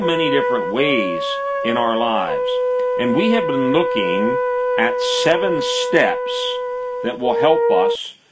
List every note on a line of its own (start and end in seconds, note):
0.00 0.76 B4
0.76 2.27 C#5
2.27 7.20 B4
7.21 7.95 A#4